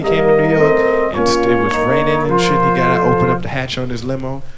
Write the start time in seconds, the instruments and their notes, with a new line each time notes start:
0.00 tuba G3, trombone A#3, horn A#4, trumpet D#5
0.55 tuba A3, trombone C4
1.12 tuba A#3, trombone C#4, horn F4, trumpet C#5
1.69 trombone D#4, horn A#4
2.27 tuba F3, trombone F4, trumpet C5
2.83 horn A4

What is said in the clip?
he came to New York and it was raining and shit? He got to open up the hatch on his limo.